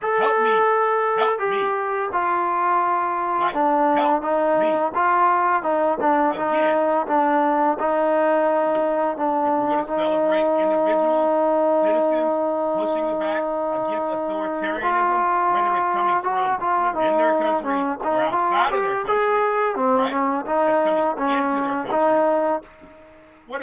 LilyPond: \new Staff \with { instrumentName = "trombone" } { \time 4/4 \tempo 4 = 85 a'2 g'4 f'4~ | f'4 d'4 dis'4 f'4 | dis'8 d'8 dis'4 d'4 dis'4~ | dis'4 d'4 dis'2~ |
dis'1~ | dis'4 f'2 fis'8 f'8 | dis'4 cis'8 dis'8 f'8 g'8 gis'4 | c'8 cis'8 dis'4 cis'4 dis'4 | }